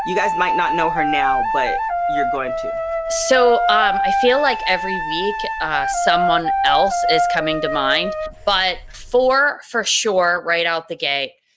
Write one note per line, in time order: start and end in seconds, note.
0.00 0.95 A5
0.95 1.42 G5
1.42 1.65 A5
1.65 1.77 G5
1.77 1.89 A5
1.89 2.37 F5
2.40 3.32 E5
3.32 3.80 F5
3.80 4.26 G5
4.26 5.68 A5
5.71 5.93 G5
5.93 6.41 F5
6.44 6.90 G5
6.90 7.37 F5
7.37 8.32 D#5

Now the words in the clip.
You guys might not know her now, but you're going to. So um, I feel like every week uh, someone else is coming to mind, but four for sure right out the gate: